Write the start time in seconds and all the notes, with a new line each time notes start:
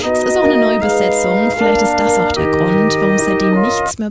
0.00 B3 D#4 F#4 D#5
0.40 A#3
0.79 G#3 B4 F5
1.57 A#3 D4 A#4
2.35 D#3 G4 D#5
3.17 D#4
3.51 C#4 F4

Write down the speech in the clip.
Es ist auch eine Neubesetzung, vielleicht ist das auch der Grund, warum seitdem nichts mehr